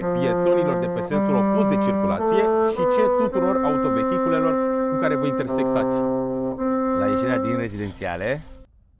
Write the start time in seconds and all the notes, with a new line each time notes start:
0.00 F3
1.10 G3
2.17 A3
2.75 B3
3.31 C4
5.45 C3
6.56 C4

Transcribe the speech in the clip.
pietonilor de pe sensul opus de circulație și C. tuturor autovehiculelor cu care vă intersectați. La ieșirea din rezidențiale,